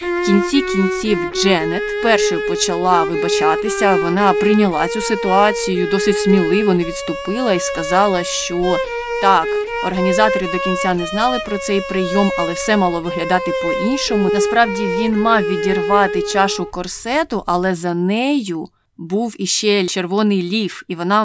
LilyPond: \new Staff \with { instrumentName = "violin" } { \time 4/4 \tempo 4 = 115 f'4 fis'4 f'8 fis'8 gis'4~ | gis'4. g'8 gis'4 g'4 | gis'4 ais'2 gis'4~ | gis'4 cis''2.~ |
cis''8 c''8 ais'4 gis'8 ais'8 c''4 | cis''4 dis''4 cis''2~ | cis''4 c''2 gis'4 | ais'4 gis'2. | }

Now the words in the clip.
В кінці кінців Дженет першою почала вибачатися. Вона прийняла цю ситуацію досить сміливо, не відступила і сказала, що. Так, організатори до кінця не знали про цей прийом, але все мало виглядати по-іншому. Насправді він мав відірвати чашу корсету, але за нею був іще червоний ліф, і вона